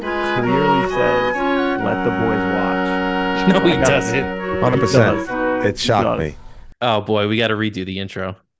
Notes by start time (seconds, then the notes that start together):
0.00 G#3 F4 B4 G#5
0.41 F#3 F#4 A#4 A#5
0.89 B3 D#5 G#5
1.33 C#4 F4 C#5
1.56 F#5
1.79 F#3 C#4 A#4
4.37 F#4 C#5
5.04 E4
5.24 B2 D#4 F#4 B4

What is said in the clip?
clearly says let the boys watch. No, he got it. doesn't. hundred He percent. Does. It shocked does. me. Oh boy, we got to redo the intro.